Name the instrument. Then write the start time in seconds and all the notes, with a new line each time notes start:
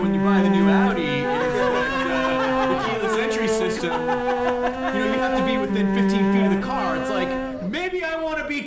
cello
0.00 G3
0.91 B3
1.87 C4
2.81 A3
3.78 B3
4.74 C4
5.68 G3
6.61 C4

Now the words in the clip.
when you buy the new Audi is that uh, the keyless entry system. You know you have to be within 15 feet of the car. It's like maybe I want to be